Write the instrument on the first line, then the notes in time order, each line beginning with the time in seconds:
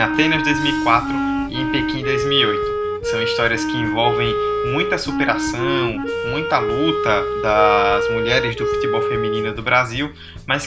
clarinet
0.00 D#4
0.99 C#4
1.50 D#4
1.99 G#4
3.00 A#4
3.51 D#4
3.99 G#4
5.05 C#4
5.28 D#4
5.55 F4
5.92 C#4
6.04 A#4
6.55 G#4
7.54 A#4
8.55 G#4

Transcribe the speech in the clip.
Atenas 2004 e em Pequim 2008. São histórias que envolvem muita superação, muita luta das mulheres do futebol feminino do Brasil, mas